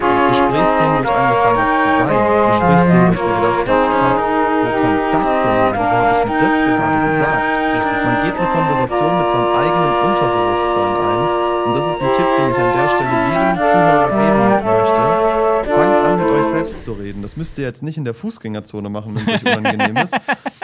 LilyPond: <<
  \new Staff \with { instrumentName = "flute" } { \time 4/4 \tempo 4 = 115 cis''4 dis''4 f''4 g''4 | dis''4 f''8 dis''8 cis''4 c''4 | ais'2 dis''4 f''4 | g''1 |
a''4 ais''2.~ | ais''1 | a''4. g''8 f''4 e''8 f''16 g''16 | e''2 d''4 c''4 | }
  \new Staff \with { instrumentName = "saxophone" } { \time 4/4 gis'2 cis''2 | c''2 ais'4 gis'4~ | gis'4 g'2 ais'4~ | ais'1 |
c''4 d''2.~ | d''2. c''4~ | c''8 d''8 e''4 d''2 | cis''2 a'2 | }
  \new Staff \with { instrumentName = "saxophone" } { \time 4/4 f'4 dis'4 ais'2 | gis'4. fis'8 f'4 dis'4~ | dis'2. d'4 | dis'1~ |
dis'4 f'2.~ | f'2. g'4 | f'4 e'4 a'4 ais'4 | a'2 f'4 e'4 | }
  \new Staff \with { instrumentName = "cello" } { \time 4/4 cis'4 c'4 ais4 dis'4 | gis4 f4 ais4 c'8 cis'8 | dis'2 c'4 ais4 | dis'4 dis4 dis'4 d'4 |
c'4 ais2.~ | ais2. e'4 | f'4 cis'4 d'4 g4 | a2 d'4 a4 | }
>>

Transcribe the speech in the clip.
Ja. Gesprächsthemen, wo ich angefangen habe zu weinen. Gesprächsthemen, wo ich mir gedacht habe, krass, wo kommt das denn her? Wieso habe ich denn das gerade gesagt? Richtig. Man geht eine Konversation mit seinem eigenen Unterbewusstsein ein. Und das ist ein Tipp, den ich an der Stelle jedem Zuhörer geben möchte. Fangt an, mit euch selbst zu reden. Das müsst ihr jetzt nicht in der Fußgängerzone machen, wenn es euch unangenehm ist.